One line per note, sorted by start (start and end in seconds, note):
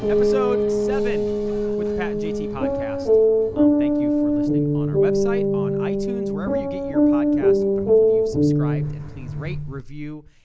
0.00 2.58 G#3
2.60 3.05 C#4
3.05 3.52 A3
3.56 4.47 D4
4.47 4.93 D3
4.93 6.45 G3
6.46 6.93 C#4
6.93 7.40 D4
7.40 7.86 G3
7.86 8.32 A3
8.34 8.80 D3